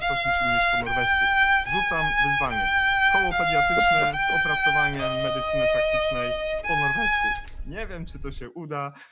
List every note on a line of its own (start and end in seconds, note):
0.00 0.82 F5
0.85 1.65 G5
1.65 2.47 G#5
2.49 3.31 G5
3.31 4.12 F5
4.12 4.95 G5
4.98 6.62 D#5
6.62 7.45 G#5